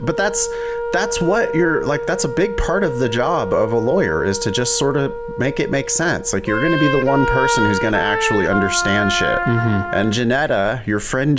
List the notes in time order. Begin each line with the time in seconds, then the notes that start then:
0.00 A#4
6.46 C5
7.06 A#4
7.93 A4
8.49 F4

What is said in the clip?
but that's that's what you're like that's a big part of the job of a lawyer is to just sort of make it make sense. Like you're going to be the one person who's going to actually understand shit. Mm-hmm. And Janetta, your friend